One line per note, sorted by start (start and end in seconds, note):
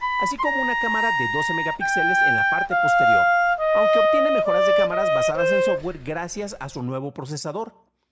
0.00 0.34 B5
0.38 1.77 A#5
0.38 0.43 C6
1.79 2.68 G5
2.69 3.57 F5
3.57 4.44 D#5
4.44 4.89 D5
4.89 5.34 D#5
5.34 5.79 C5